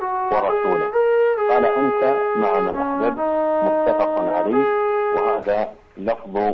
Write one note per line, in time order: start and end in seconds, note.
0.00 0.45 F#4
0.48 0.92 G#4
0.92 1.37 A#4
1.37 2.72 G#4
2.73 3.16 C#4
3.16 4.51 D#4
4.52 5.41 G#4